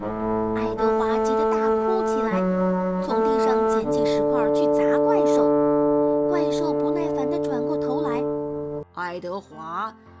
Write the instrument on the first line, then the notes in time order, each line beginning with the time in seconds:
bassoon
0.00 A2
0.76 A3
2.30 F#3
3.08 A3
3.82 D3